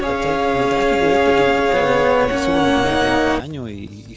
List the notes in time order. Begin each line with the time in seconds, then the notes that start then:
0.00 C#4 G#4 C#5 F5
1.72 B3
2.26 A#3 C#4 F#5
2.84 D#4